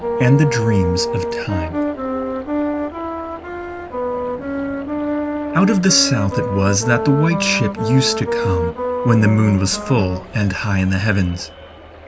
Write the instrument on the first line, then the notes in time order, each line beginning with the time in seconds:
bassoon
0.00 A#3
1.46 D#4
1.71 D4
1.96 C4
2.45 D4
2.91 E4
3.42 F4
3.90 B3
4.38 C#4
4.85 D4
5.84 C#4
6.28 B3
6.80 A3
7.28 G3
7.75 A3
8.24 A#3
8.74 B3
9.19 F#3
9.71 G#3
9.95 F#3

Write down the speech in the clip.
and the dreams of time. Out of the south it was that the white ship used to come when the moon was full and high in the heavens.